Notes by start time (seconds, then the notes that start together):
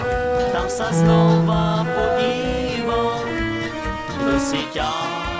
0.00 B3
0.90 E3
1.82 B3
2.76 A#3
3.26 E4
3.70 D#4
4.15 C#4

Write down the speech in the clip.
Tam sa znova podívam, kto si ťa